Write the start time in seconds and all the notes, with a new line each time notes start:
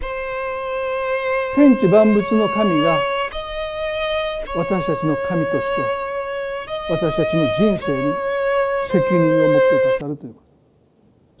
0.01 C5
2.19 C#5
3.31 D#5
4.46 C#5
6.67 D#5
7.80 C#5
8.89 C5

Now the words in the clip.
天地万物の神が私たちの神として私たちの人生に責任を持ってくださるということ。